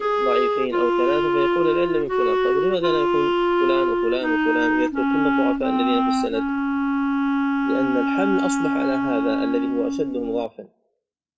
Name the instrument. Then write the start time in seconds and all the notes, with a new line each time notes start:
clarinet
0.00 G#4
0.69 F4
2.06 F#4
2.80 F4
4.20 D#4
4.91 C#4
5.58 C4
6.30 C#4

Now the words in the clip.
ضعيفين أو ثلاثة فيقول العلة من فلان. طيب لماذا لا يقول فلان وفلان وفلان ويذكر كل الضعفاء الذين في السند؟ لأن الحمل أصبح على هذا الذي هو أشدهم ضعفا